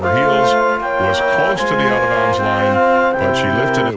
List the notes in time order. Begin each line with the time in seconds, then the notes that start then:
0.00 A3 F4 C5 F5
0.80 A#3 C#5 G5
1.17 E4
1.56 G#3 F4 C5 G#5
1.98 A#3
2.37 C4 G5
2.74 F5
3.12 C3 E4 G5
3.55 A#4